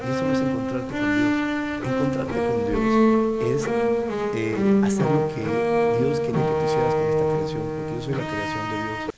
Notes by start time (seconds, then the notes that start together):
0.00 C4
0.91 D4
1.83 C4
2.31 A#3
2.74 A3
3.66 A#3
4.09 G#3
4.55 G3
5.00 D#3
5.46 A#3
6.35 D#3
8.18 D#4